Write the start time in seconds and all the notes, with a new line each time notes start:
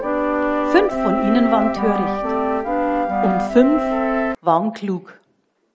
0.00 B3 D4 G4 D5
0.88 C4 E5
1.73 G3 B3 D5
2.20 A3 C4
2.63 B3 D4 F5
3.07 G3 B3
3.47 C4 E5
3.90 A4